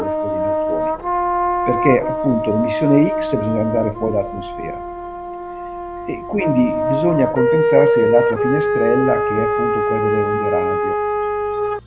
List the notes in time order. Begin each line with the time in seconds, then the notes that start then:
0.00 D#4
0.99 F4
2.00 D#4
3.93 F4
6.38 D#4
7.35 A#4
8.35 G#4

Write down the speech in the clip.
le stelle di neutroni perché appunto l'emissione X bisogna andare fuori dall'atmosfera e quindi bisogna accontentarsi dell'altra finestrella che è appunto quella delle onde radio.